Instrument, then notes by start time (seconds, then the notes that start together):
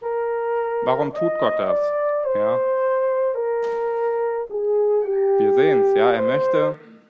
horn
0.01 A#4
1.13 D#5
1.68 D5
2.24 C5
3.34 A#4
4.49 G#4
5.04 G4
6.16 C5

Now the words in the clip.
warum tut Gott das? Ja, wir sehen es. Ja, er möchte